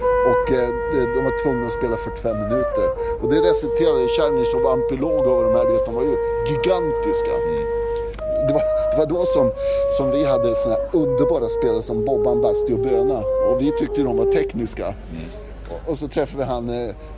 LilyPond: \new Staff \with { instrumentName = "horn" } { \time 4/4 \tempo 4 = 132 b'4 ais'2.~ | ais'4 dis''8 d''8 c''8 ais'8 a'4 | ais'2. c''4~ | c''4 ais'2.~ |
ais'2 dis''2 | c''4 cis''2. | b'4 ais'4 gis'2 | g'4 c''4 ais'8 gis'8 g'4 | }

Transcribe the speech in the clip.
och eh, de var tvungna att spela 45 minuter. Och det resulterade i Tjernysjov och Ampilogov och de här, du vet, de var ju gigantiska. Mm det, var, det var då som, som vi hade såna här underbara spelare som Bobban, Basti och Böna. Och vi tyckte de var tekniska. Mm. Och, och, så träffade vi han, eh,